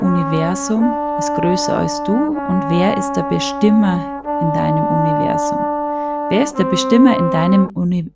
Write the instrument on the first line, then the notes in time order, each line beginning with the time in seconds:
trombone
0.00 C#4
0.79 D4
2.31 C#4
4.23 D4
6.53 C4